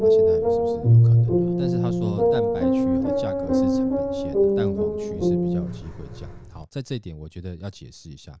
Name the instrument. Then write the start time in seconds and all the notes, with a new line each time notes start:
tuba
0.00 A3
0.42 A#3
0.84 A#2
1.29 F3
2.17 A#3
2.59 C4
3.04 C#4
3.48 C4
3.91 C#4
4.33 G3
4.76 G#3
5.21 F3